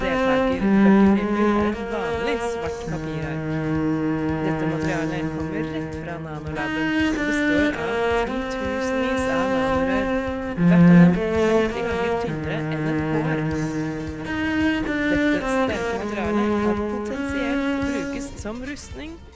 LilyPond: \new Staff \with { instrumentName = "cello" } { \time 4/4 \tempo 4 = 105 c'4 g4 gis4 ais4~ | ais4 dis2.~ | dis2.~ dis8 dis'8~ | dis'8 d'4 ais4 c'4.~ |
c'2~ c'8 f4 a8~ | a8 ais4 dis2~ dis8~ | dis4 dis'4 d'4 c'8 ais8 | gis2 cis'2 | }